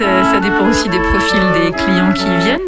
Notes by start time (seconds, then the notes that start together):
0.00 A2 C#4 E4 A4
0.40 A3 D4 F#4
0.62 G#4 B4
0.86 E4 A4 C#5
1.27 F#3 F#4 D5
1.71 C#4 E4 G#4 E5
1.95 D4
2.15 F#3 C#4 A4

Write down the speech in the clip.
euh, ça dépend aussi des profils des clients qui viennent,